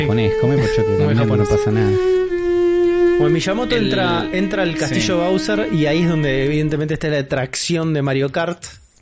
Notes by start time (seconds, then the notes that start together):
0.00 A4
1.15 G#4
1.71 F#4
2.28 F4
3.41 D#4